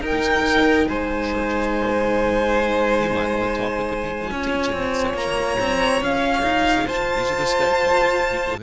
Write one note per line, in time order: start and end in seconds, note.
0.00 0.86 D#4
0.00 4.30 D#4
0.00 0.87 A#4
0.00 0.88 G5
0.87 4.30 G#3
0.87 4.30 C5
0.87 5.16 G#5
4.30 4.72 C#4
4.30 8.58 F4
4.30 6.86 C#5
4.72 5.14 C4
5.14 5.57 A#3
5.14 6.02 A#5
5.59 6.01 C4
6.01 6.42 C#4
6.01 6.88 F5
6.42 6.85 D#4
6.86 8.58 F4
6.86 8.57 C5
6.86 8.58 A5